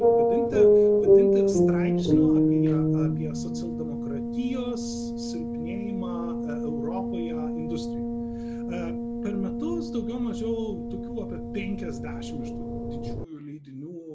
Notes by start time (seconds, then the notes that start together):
0.00 A#3
0.53 G#3
1.05 G3
1.53 F3
2.07 D#3
3.08 A#3